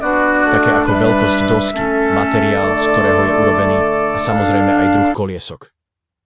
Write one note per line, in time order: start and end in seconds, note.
0.00 0.44 B3
0.00 1.73 D4
0.00 0.85 F#4
0.00 0.86 D5
0.44 0.86 A3
0.85 1.72 G3
0.85 1.71 B4
0.85 2.57 E5
1.73 2.58 A3
1.73 2.58 C#4
1.73 5.14 A4
2.57 4.29 D3
2.57 4.29 A3
2.57 4.28 D5
4.28 5.14 D4
4.28 5.14 F5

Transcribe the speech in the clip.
Také ako veľkosť dosky, materiál, z ktorého je urobený a samozrejme aj druh koliesok.